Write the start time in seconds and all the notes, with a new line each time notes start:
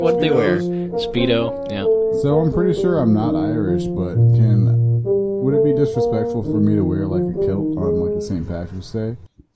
0.00 A#3
0.44 F3
0.92 A#3
1.16 C4
1.40 C#4
1.80 A3
2.29 A#3
2.51 G#3
2.75 G3
2.97 F3
3.21 D#3
3.66 F3
4.14 A#2
5.04 G3
5.50 A3
5.94 A#3
6.44 D#3
7.09 F3
7.35 G3
7.54 D#3
7.80 G#3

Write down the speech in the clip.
What did they wear? Speedo. Yeah. So I'm pretty sure I'm not Irish, but can would it be disrespectful for me to wear like a kilt on like a St. Patrick's Day?